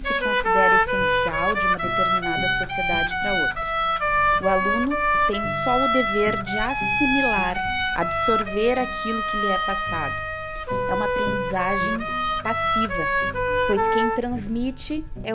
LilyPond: \new Staff \with { instrumentName = "oboe" } { \time 4/4 \tempo 4 = 135 cis''8 b'8 a'4 b'4 cis''8 d''8 | e''4 fis''4 g''4 fis''4 | e''4 d''4 cis''4 d''4 | e''2~ e''8 fis''8 gis''4~ |
gis''4 fis''4 e''4 dis''4~ | dis''1 | b'2 cis''4 dis''4 | e''4 cis''4 b'4 a'4 | }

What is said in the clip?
se considera essencial de uma determinada sociedade para outra. O aluno tem só o dever de assimilar, absorver aquilo que lhe é passado. É uma aprendizagem passiva, pois quem transmite é